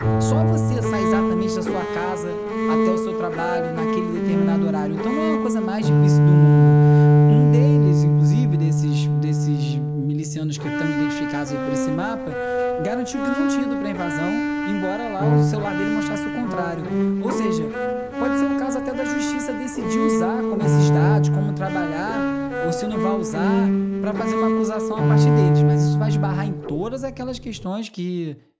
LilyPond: \new Staff \with { instrumentName = "double bass" } { \time 4/4 \tempo 4 = 72 a,4 a4 gis4 a4 | b8 a8 g4 a4 d4~ | d1~ | d8. d'4 c'4 b4 cis'16~ |
cis'8. d'4. d8 d'4 fis16~ | fis16 g8 a8 b8 cis'4 d'4 a16~ | a8. d4~ d16 d'8 cis'8 b8 a8 | g4 a4 d2 | }